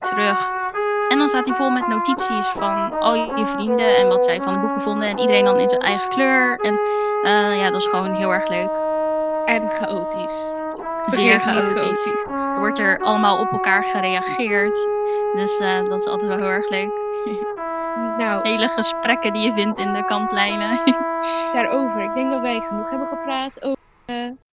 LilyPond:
\new Staff \with { instrumentName = "trombone" } { \time 4/4 \tempo 4 = 82 fis'4 gis'4 fis'8 f'8 fis'8 e'8 | dis'8 cis'8 b4 cis'4 b4 | fis'4 gis'2 dis'4~ | dis'2~ dis'8. e'8 fis'8 gis'16~ |
gis'8. cis'4 fis'2 gis'16~ | gis'1 | e'2. fis'4 | e'1 | }